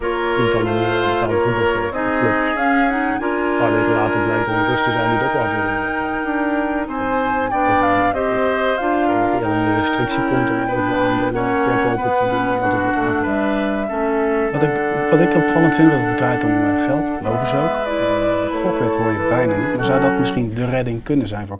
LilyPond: <<
  \new Staff \with { instrumentName = "flute" } { \time 4/4 \tempo 4 = 94 cis''4 f''4 cis''4 dis''4 | f''8 fis''8 gis''2 g''4~ | g''2~ g''8. gis''4 g''16~ | g''16 f''8 dis''4 f''4 g''4~ g''16~ |
g''4.~ g''16 fis''2~ fis''16~ | fis''8. e''2 fis''4~ fis''16~ | fis''2. e''4 | d''4 cis''4 b'4 a'4 | }
  \new Staff \with { instrumentName = "oboe" } { \time 4/4 ais'4 c''4 ais'4 gis'4~ | gis'4 ais'2.~ | ais'2~ ais'8. c''4 d''16~ | d''8. c''4. ais'4.~ ais'16~ |
ais'8. b'4 cis''4 b'4 fis'16~ | fis'8. b'4 a'2~ a'16~ | a'2. b'4~ | b'4. a'4 gis'8 fis'4 | }
  \new Staff \with { instrumentName = "clarinet" } { \time 4/4 f'2. dis'4 | cis'8 dis'8 f'2 dis'4~ | dis'2.~ dis'8. d'16~ | d'8. g'4 f'4 dis'4 e'16~ |
e'8. d'4 cis'4 b8 cis'8 d'16~ | d'4.~ d'16 cis'4 d'4~ d'16~ | d'2. b4 | e'2~ e'8 d'8 cis'4 | }
  \new Staff \with { instrumentName = "bassoon" } { \time 4/4 ais4 a4 ais4 c'4 | cis'4 d'2 dis'4~ | dis'4.~ dis'16 d'4 c'4 b16~ | b8. c'4 d'4 dis'4 cis'16~ |
cis'8. b4 ais4 b4~ b16~ | b16 a8 g4 a4 d4~ d16~ | d4.~ d16 d'4~ d'16 gis4~ | gis4 a4 e4 fis4 | }
>>